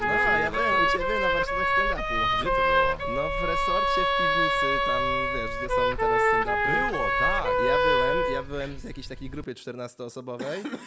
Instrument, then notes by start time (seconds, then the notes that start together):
oboe
0.00 G#4
0.53 C#5
0.99 C5
1.46 C#5
1.96 D#5
2.45 C5
2.99 C#5
5.69 B4
5.98 A4
6.46 G#4
6.92 C#5
7.43 B4